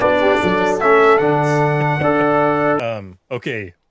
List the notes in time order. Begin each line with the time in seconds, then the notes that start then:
0.00 B3 D4 F#4 D5
0.21 G4
0.41 F#3 A4
0.80 A3 C#4 E5
1.17 D3 D4 F#5
2.00 D4 A4 D5